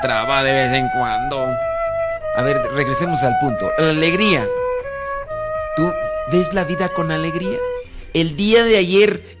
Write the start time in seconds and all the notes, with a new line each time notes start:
0.00 E5
0.45 F#5
1.33 E5
2.21 D#5
2.64 C#5
3.05 F#5
3.48 D#5
3.94 C#5
4.37 B4
4.82 C#5
5.26 D#5
6.54 C#5
7.41 B4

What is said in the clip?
traba de vez en cuando. A ver, regresemos al punto. La alegría. ¿Tú ves la vida con alegría? El día de ayer